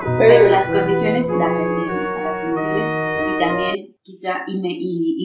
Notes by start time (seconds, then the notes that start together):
0.00 B2 D#4 F#4 B4
0.65 E3 B3 B4
1.27 F3 G#4 C#5
1.87 F#3 F#4 A#4
2.51 D#3 D#5
3.17 D#4
3.48 C#4 F4